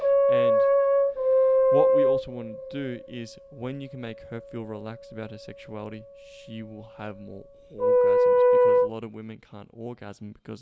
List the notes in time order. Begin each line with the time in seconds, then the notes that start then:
0.00 C#5
1.15 C5
2.24 C#5
7.78 B4